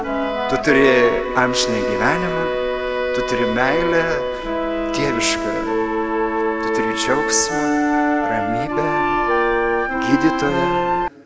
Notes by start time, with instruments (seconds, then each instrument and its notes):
0.00 clarinet C#4, oboe B4, flute E5
0.06 bassoon G#3
0.33 clarinet B3
0.62 bassoon A#3, clarinet F#4, oboe C#5
1.22 bassoon B3, oboe B4, flute D#5
4.42 bassoon G#3, clarinet E4, flute E5
5.64 bassoon A3, oboe A4, flute C#5
7.45 bassoon D4, clarinet D4, flute F#5
8.21 flute F5
8.67 clarinet F4, oboe D5, flute A5
9.26 bassoon A#3, flute G5
9.87 bassoon C4, clarinet E4, oboe C5
10.46 bassoon F3, clarinet F4, flute A5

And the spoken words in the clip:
Tu turi amžinai gyvenimą, tu turi meilę dievišką, tu turi džiaugsmą, ramybę, gydytoją,